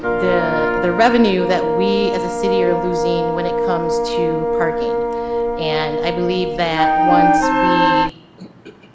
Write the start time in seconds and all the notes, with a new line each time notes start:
0.00 A#2 D4 F4 A#4
1.35 A#3 A#4 F5
6.72 D#4 G5
7.05 D4
7.40 C4 C5 A5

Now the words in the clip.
the the revenue that we as a city are losing when it comes to parking. And I believe that once we